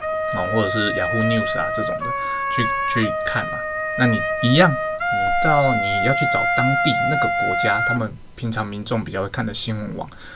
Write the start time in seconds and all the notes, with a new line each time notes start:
0.00 D#5
2.00 C#5
3.01 D#5
5.00 F5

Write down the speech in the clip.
啊，或者是雅虎 News 啊这种的，去去看嘛。那你一样，你到你要去找当地那个国家，他们平常民众比较会看的新闻网，